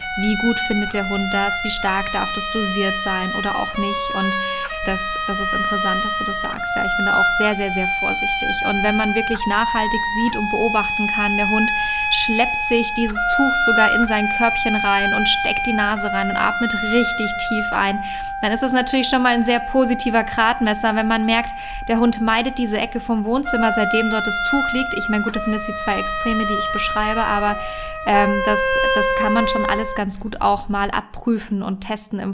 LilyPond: \new Staff \with { instrumentName = "oboe" } { \time 4/4 \tempo 4 = 64 fis''4 f''4 dis''2 | cis''4 dis''2 f''4 | g''2 ais''4 gis''4~ | gis''2 f''4 g''4~ |
g''4 f''2 g''4~ | g''1~ | g''4 f''2 dis''4~ | dis''2 c''2 | }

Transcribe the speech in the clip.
wie gut findet der Hund das, wie stark darf das dosiert sein oder auch nicht. Und das, das ist interessant, dass du das sagst. Ja, ich bin da auch sehr, sehr, sehr vorsichtig. Und wenn man wirklich nachhaltig sieht und beobachten kann, der Hund schleppt sich dieses Tuch sogar in sein Körbchen rein und steckt die Nase rein und atmet richtig tief ein, dann ist es natürlich schon mal ein sehr positiver Gradmesser, wenn man merkt, der Hund meidet diese Ecke vom Wohnzimmer, seitdem dort das Tuch liegt. Ich meine, gut, das sind jetzt die zwei Extreme, die ich beschreibe, aber ähm, das, das kann man schon alles ganz gut auch mal abprüfen und testen im